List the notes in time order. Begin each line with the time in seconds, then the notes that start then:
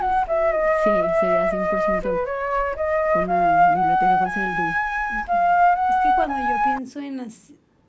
0.00 F#5
0.27 E5
0.52 D#5
1.01 E5
1.50 D#5
2.02 B4
2.25 C#5
2.76 D#5
3.27 F5
3.75 F#5
4.25 G#5
5.27 F5
5.75 F#5
6.28 G#5